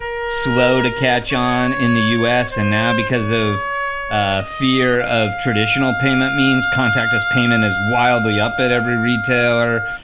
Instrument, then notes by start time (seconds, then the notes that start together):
oboe
0.00 A#4
1.28 C#5
2.51 C5
3.12 C#5
4.37 D#5
4.98 F5